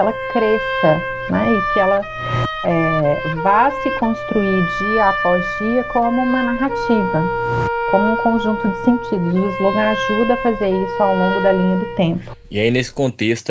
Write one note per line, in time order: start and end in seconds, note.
0.00 1.32 C5
1.32 1.99 D5
2.02 2.68 D#5
2.69 3.02 D5
3.03 3.35 C5
3.35 3.68 A#4
3.68 4.01 C5
4.02 6.02 D5
6.02 6.68 C5
6.68 9.34 A#4
9.34 10.68 C5
10.70 12.03 A#4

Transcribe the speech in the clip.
ela cresça né? e que ela é, vá se construir dia após dia como uma narrativa, como um conjunto de sentidos. O slogan ajuda a fazer isso ao longo da linha do tempo. E aí, nesse contexto,